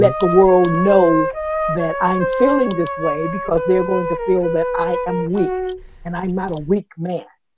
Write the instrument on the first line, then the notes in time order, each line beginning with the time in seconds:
flute
0.00 D#5
0.46 C#5
0.88 C5
1.33 D#5
1.78 C#5
2.20 C5
2.62 C#5
3.55 B4
4.18 A#4
4.42 B4
5.06 A#4
5.32 F#4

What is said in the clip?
let the world know that I'm feeling this way because they're going to feel that I am weak and I'm not a weak man,